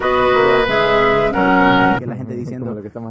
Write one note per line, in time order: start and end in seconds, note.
0.00 0.33 B3
0.00 0.63 F#4
0.00 1.33 B4
0.00 0.67 D#5
0.34 0.67 A#3
0.67 1.34 G#3
0.67 1.31 G#4
0.67 1.32 E5
1.31 1.99 F#3
1.31 1.97 C#4
1.31 1.99 A#4
1.31 1.98 F#5